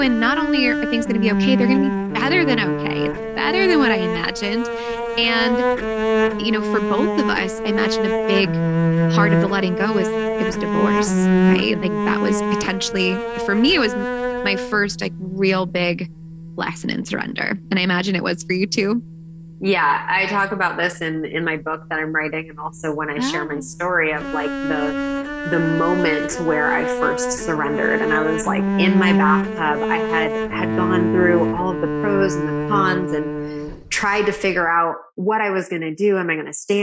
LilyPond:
\new Staff \with { instrumentName = "cello" } { \time 4/4 \tempo 4 = 57 d'4 g4 d4 a4 | ais4 b8 a8 gis4 a4 | e4 a4 gis8 fis8 gis4 | ais4 b4 e2~ |
e1~ | e2. cis'4 | d'4 b4 a4 g4 | a4 a,4 d2 | }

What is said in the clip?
And not only are things going to be okay, they're going to be better than okay. It's better than what I imagined. And, you know, for both of us, I imagine a big part of the letting go was it was divorce, right? Mm-hmm. Like that was potentially, for me, it was my first like real big lesson in surrender. And I imagine it was for you too. Yeah, I talk about this in in my book that I'm writing and also when I oh. share my oh. story of like the the moment where I first surrendered and I was like in my bathtub I had had gone through all of the pros and the cons and tried to figure out what I was going to do am I going to stay